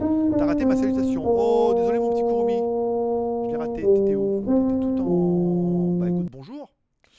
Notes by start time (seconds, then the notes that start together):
0.00 D#4
0.31 D4
0.60 C4
1.23 A#3
3.81 G3
4.46 C4
5.05 F3